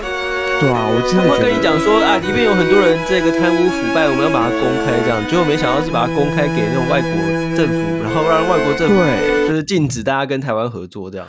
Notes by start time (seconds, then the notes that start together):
0.00 A#3 F#4 C#5 F#5
0.73 B3 B4 D#5
1.47 C#4 E4 E5
1.85 A#4
2.21 D#4 F#4 B4 F#5
2.94 E4 G#5
3.66 C#4 C#5
4.41 A3 F#5
5.13 B3 D#4 B4
5.87 E3 E4 G#5
8.06 A3 C5 F#5
8.77 B3 D4 B4
9.17 A4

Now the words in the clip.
对啊，我真的他会跟你讲说啊，里面有很多人这个贪污腐败，我们要把它公开，这样。结果没想到是把它公开给那种外国政府，然后让外国政府对，就是禁止大家跟台湾合作这样。